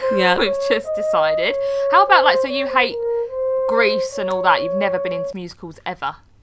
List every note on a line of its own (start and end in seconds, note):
0.00 0.41 C5
0.43 0.84 C#5
0.84 1.45 D#5
1.45 2.06 C#5
2.06 2.47 C5
2.47 2.68 C#5
2.68 2.89 C5
2.90 3.28 A#4
3.28 4.10 C5
4.10 5.33 C#5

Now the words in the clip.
Yeah. We've just decided. How about like so you hate Grease and all that? You've never been into musicals ever.